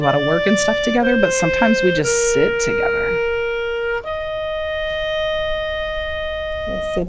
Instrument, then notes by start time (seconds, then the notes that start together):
clarinet
0.00 D5
1.01 C5
2.02 A#4
4.03 D#5